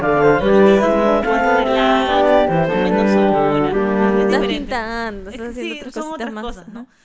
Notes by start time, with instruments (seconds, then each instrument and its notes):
0.00 cello D3, horn A4, flute D5, clarinet F5
0.22 flute C5
0.40 cello G3, horn G4, flute B4, clarinet D5
0.81 cello G#3, horn E4, clarinet E5
1.02 horn D4
1.23 cello A3, horn C4, flute A4, clarinet F5
1.44 cello B3
1.62 cello C4, flute G4, clarinet E5
2.06 cello B3, horn D4, clarinet D5
2.47 cello E3, horn E4, clarinet C5
2.67 horn D4, flute A4
2.73 cello F#3
2.89 cello G3, clarinet B4
3.11 flute G4
3.31 cello D3, clarinet A4
3.56 flute F#4
3.71 cello G3, horn A#3, flute D4, clarinet G4